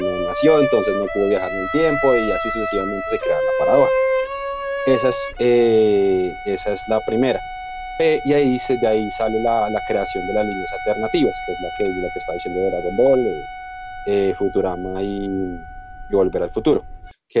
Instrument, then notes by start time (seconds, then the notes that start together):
violin
0.00 D5
1.07 E5
3.21 C5
4.26 C#5
5.36 F#5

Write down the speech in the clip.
no nació, entonces no pudo viajar en el tiempo y así sucesivamente se crea la paradoja. Esa es, eh, esa es la primera. Eh, y ahí se, de ahí sale la, la, creación de las líneas alternativas, que es la que, la que está diciendo Dragon Ball, eh, Futurama y, y, Volver al Futuro. Que